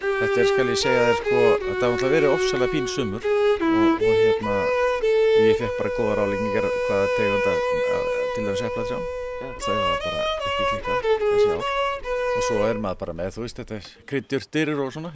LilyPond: \new Staff \with { instrumentName = "violin" } { \time 4/4 \tempo 4 = 150 g'2 ais'4 gis'4 | fis'1 | gis'4 e'4 a'4 b'4~ | b'8 a'4. b'2~ |
b'1~ | b'1 | cis''4 dis''4 cis''4 b'8 a'8 | gis'4 cis''4 b'2 | }